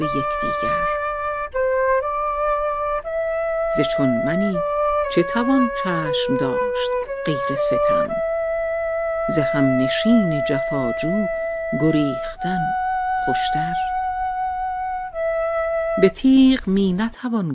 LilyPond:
\new Staff \with { instrumentName = "flute" } { \time 4/4 \tempo 4 = 119 d''2. c''4 | d''2 e''2~ | e''4 d''4 cis''2 | b'2 cis''4 d''4 |
e''1~ | e''1~ | e''8 fis''2.~ fis''8~ | fis''2 e''2 | }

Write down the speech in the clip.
یکدیگر. ز چون منی چه توان چشم داشت غیر ستم ز همنشین جفاجو گریختن خوشتر. به تیغ می نتوان